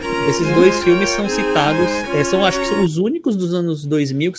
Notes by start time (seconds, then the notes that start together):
0.00 C#4 F4 A#4 A#5
0.41 G#3 C5 G#5
0.81 A#3 C#5 G5
1.23 C4 D#4 G#4 G#5
1.64 G#3 C5
2.03 C#4 F4 C#5
2.47 F#4 A#5
2.64 F4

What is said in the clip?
Esses Né? dois filmes são citados, é, são acho que são os únicos dos anos 2000 que